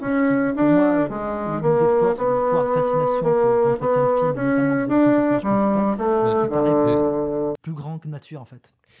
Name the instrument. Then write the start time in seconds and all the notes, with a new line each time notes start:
bassoon
0.00 C#4
0.55 D4
1.09 G#3
1.61 A#3
2.17 B3
3.23 A#3
3.80 B3
4.34 C#4
4.88 D4
5.42 G3
5.98 A3
6.48 D3